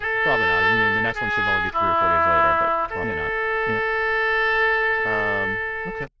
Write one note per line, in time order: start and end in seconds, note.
0.00 1.14 A4
1.14 1.72 G#4
1.73 2.88 E4
2.90 6.07 A4